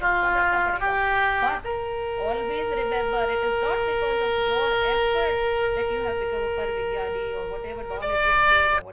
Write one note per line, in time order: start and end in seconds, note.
0.00 0.79 F4
0.79 1.59 G4
1.64 8.01 A#4
8.01 8.81 D5